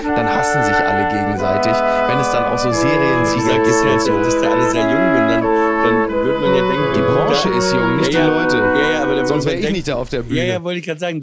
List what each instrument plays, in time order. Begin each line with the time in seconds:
0.00 clarinet D4, bassoon D4, oboe A4, flute F#5
1.37 bassoon G#3, clarinet B3, oboe B4, flute E5
2.07 flute D5
2.71 bassoon E3, clarinet E4, oboe G#4
3.36 bassoon A3, oboe A4
3.43 flute C#5
4.04 bassoon G#3, flute B4, oboe B4
4.43 oboe A4
4.74 bassoon C#4, oboe G#4, flute E5
5.41 bassoon A3, oboe A4, flute C#5
6.08 bassoon G#3, oboe B4, flute B4
6.44 bassoon F#3, clarinet F#4
6.73 bassoon E3, clarinet G#4, flute C#5
7.42 bassoon F#3, clarinet F#4, oboe A#4
7.77 clarinet E4
8.10 bassoon B2, clarinet D#4, oboe F#4, flute B4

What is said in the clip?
dann hassen sich alle gegenseitig. Wenn es dann auch so Seriensieger gibt und so. dass da alle sehr jung bin, dann, dann wird man ja denken, wenn Die Branche da, ist jung, nicht ja, die Leute. Ja, ja, aber dann Sonst würde wäre ich nicht da auf der Bühne. Ja, ja, wollte ich gerade sagen.